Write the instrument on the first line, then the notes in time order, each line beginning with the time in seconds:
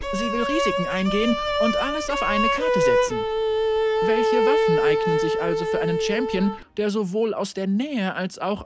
violin
0.01 C#5
1.05 D5
2.09 C#5
2.59 B4
3.09 A4